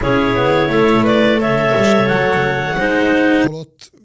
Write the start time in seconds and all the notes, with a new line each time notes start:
0.00 C#4 E4 G#4 C#5
0.35 B3
0.68 A3 A4
1.04 B4 D5
1.36 A4 C#5 E5
1.75 G3
2.07 F#3 F#5
2.77 G#3 D#4 C5